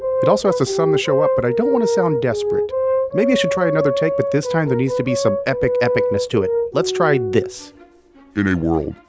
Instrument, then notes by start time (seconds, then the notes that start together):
horn
0.00 C5
0.43 B4
0.65 G4
1.03 C5
1.44 A#4
2.27 G#4
2.69 C5
3.10 C#5
4.42 B4
4.65 A#4
4.86 B4
5.05 C#5
5.47 B4
6.32 A#4
6.72 F#4